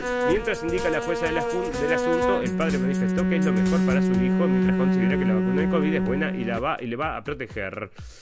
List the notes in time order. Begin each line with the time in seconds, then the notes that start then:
0.00 B3
0.36 A#3
1.72 B3
2.43 F#3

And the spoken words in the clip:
Mientras indica la jueza del, del asunto, el padre manifestó que es lo mejor para su hijo, mientras considera que la vacuna de COVID es buena y, la va, y le va a proteger.